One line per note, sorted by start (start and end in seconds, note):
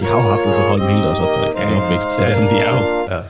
0.00 0.77 A#3
0.00 0.77 F4
0.00 0.39 A#4
0.00 0.76 C#5
0.42 0.76 G#4
0.76 1.15 C4
0.76 2.30 D#4
0.76 1.52 G4
0.76 1.53 D#5
1.18 1.55 A#3
1.52 2.32 G#3
1.52 2.29 C5
1.52 3.07 F5
2.30 3.07 A#3
2.30 3.07 D4
2.30 2.70 A#4
2.72 3.07 F4